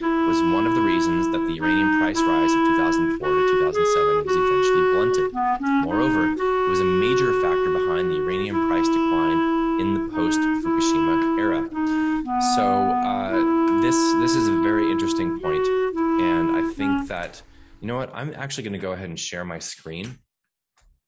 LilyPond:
\new Staff \with { instrumentName = "clarinet" } { \time 4/4 \tempo 4 = 113 e'2. dis'4 | e'2 fis'4 gis'4 | fis'2 b8 cis'8 dis'4 | fis'1 |
e'2. dis'4 | e'2 dis'4 b4~ | b4 e'2.~ | e'4 fis'4 e'4. cis'8 | }